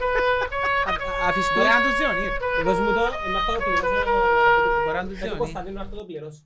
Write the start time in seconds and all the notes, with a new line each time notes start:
0.00 B4
0.51 C#5
0.86 D#5
0.99 C#5
2.41 B4
2.64 A#4
3.11 D#5
3.59 C#5
3.82 B4
4.05 A#4